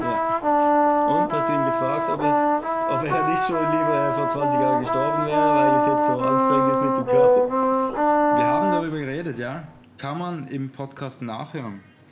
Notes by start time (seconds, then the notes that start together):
0.00 E4
0.42 D4
1.29 E4
2.21 D4
2.61 E4
3.10 F#4
3.52 E4
4.38 D4
4.85 E4
5.29 D4
6.18 C4
7.05 B3
7.48 C4
7.96 D4